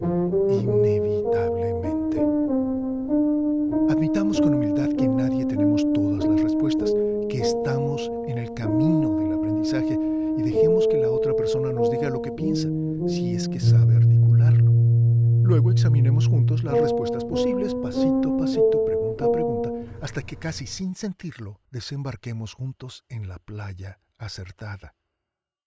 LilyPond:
\new Staff \with { instrumentName = "tuba" } { \time 4/4 \tempo 4 = 97 f8 g8 gis4 ais4 dis'8 d'8 | c'4 d'4 dis'4 d'4 | c'4 d'4 dis'4 gis4 | ais2 dis'2~ |
dis'4 a2 ais4 | dis4 f4 ais,2~ | ais,2. ais4 | b4 c'4 a4 ais4 | }